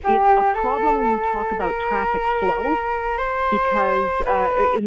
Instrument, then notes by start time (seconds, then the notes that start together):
flute
0.03 G4
0.53 A4
1.60 A#4
3.17 C5
4.24 B4